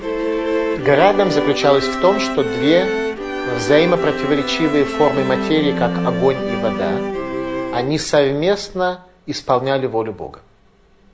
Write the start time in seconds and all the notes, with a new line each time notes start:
0.00 A3 E4 A4 C5
0.78 B3 D4 G4 D5
1.57 C4 E5
2.37 A3 A4 F#5
3.15 B3 D4 G4
3.22 G5
3.96 C4 E5
4.37 B3
4.74 A3 A4
5.14 G3
5.53 F3 D5
6.32 G3 B3 G4
7.12 C3 E4 C5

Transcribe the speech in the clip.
градом заключалась в том, что две взаимопротиворечивые формы материи, как огонь и вода, они совместно исполняли волю Бога.